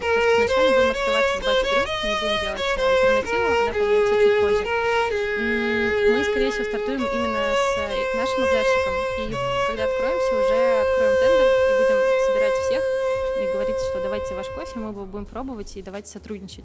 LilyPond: \new Staff \with { instrumentName = "violin" } { \time 4/4 \tempo 4 = 129 ais'4 c''4 cis''4 c''8 cis''8 | dis''4. cis''8 c''4 ais'4 | gis'2 ais'4 gis'4~ | gis'2. cis''4~ |
cis''4 c''2. | cis''4 c''2.~ | c''1~ | c''1 | }